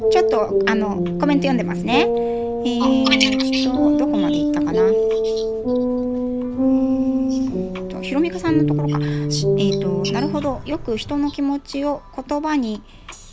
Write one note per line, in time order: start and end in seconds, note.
0.00 0.47 A3
0.49 0.94 G3
0.94 1.88 F3
1.90 2.80 A#3
2.80 3.74 C4
3.74 4.68 D4
4.70 5.64 A3
5.64 6.57 B3
6.57 7.50 C4
7.52 8.45 F#3
8.47 9.41 D3
9.41 10.35 G3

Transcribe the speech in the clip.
ちょっと、あの、コメント読んでますね。えーっと、どこまで行ったかな？えーっと、ひろみかさんのところか。しえーっと、なるほど。よく人の気持ちを言葉に